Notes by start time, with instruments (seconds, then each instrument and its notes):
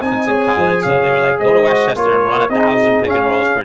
0.00 tuba C4, trombone D#4, horn D#5, trumpet G#5
0.26 trombone G#4, horn C#5
0.56 tuba F3, horn C5
0.82 tuba C#3, horn C#5, trumpet F5
1.38 tuba G#3, horn C5, trumpet D#5
1.66 trombone F#4
1.95 tuba A#3, trombone F4, horn A#4, trumpet C#5
2.48 tuba C4, trombone D#4, horn G#4, trumpet D#5
3.04 trombone C#4, tuba C#4, trumpet F5